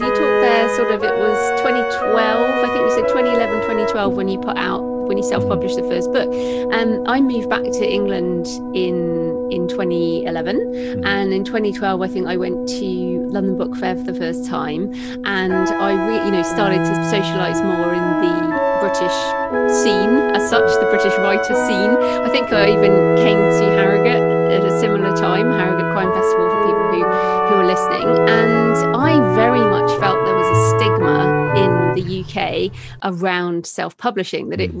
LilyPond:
<<
  \new Staff \with { instrumentName = "trumpet" } { \time 4/4 \tempo 4 = 60 dis''4 fis''4 dis''4 e''4 | fis''1~ | fis''1~ | fis''2.~ fis''8 gis''8~ |
gis''2~ gis''8 a''4 gis''8~ | gis''8 fis''4. e''2~ | e''4 b'4 cis''4 d''4 | e''4 d''4 cis''4 b'4 | }
  \new Staff \with { instrumentName = "horn" } { \time 4/4 b'4 cis''4. b'4 ais'8 | b'1~ | b'1~ | b'1~ |
b'2~ b'8 cis''4 gis'8~ | gis'8 cis''4 b'4 gis'4.~ | gis'2 a'2 | gis'4 fis'8 gis'8 a'4. gis'16 fis'16 | }
  \new Staff \with { instrumentName = "trombone" } { \time 4/4 gis'4 fis'2 e'4 | dis'1~ | dis'1~ | dis'2.~ dis'8 e'8~ |
e'1~ | e'4. dis'4 b4.~ | b4 e'2 fis'4 | b8 cis'8 d'4 e'4 fis'8 d'8 | }
  \new Staff \with { instrumentName = "tuba" } { \time 4/4 gis4 ais4 b4 cis'4 | b1~ | b1~ | b2.~ b8 e'8~ |
e'8 e4 e'8 dis'8 cis'4 b8~ | b8 a4 b4 e4.~ | e2 a8 gis8 fis4 | e4 b,4 cis8 a,8 d8 b,8 | }
>>